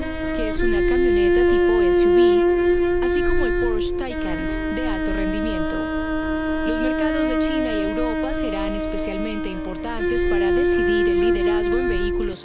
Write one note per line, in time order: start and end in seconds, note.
0.00 0.58 D#4
0.58 4.08 F4
4.08 9.96 D#4
9.98 12.33 F4